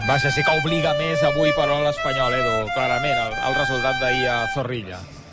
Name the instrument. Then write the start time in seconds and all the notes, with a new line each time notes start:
violin
0.00 G5
0.66 D5
1.97 E5
2.66 F5
3.30 G5